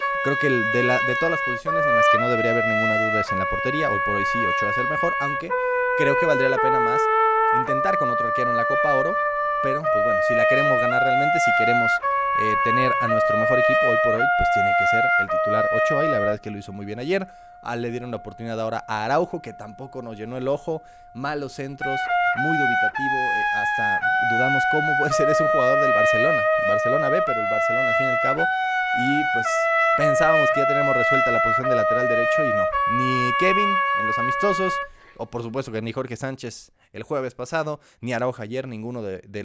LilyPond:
\new Staff \with { instrumentName = "trumpet" } { \time 4/4 \tempo 4 = 55 cis''4. d''8 e''4 cis''4~ | cis''4 b'4 a'4 d''4~ | d''4 dis''4 f''4 cis''4 | dis''4 f''4 dis''4 f''4~ |
f''1 | fis''16 f''16 fis''8 gis''4 fis''4 dis''4~ | dis''4 e''4 fis''4 e''8 dis''8 | e''4 dis''4 cis''2 | }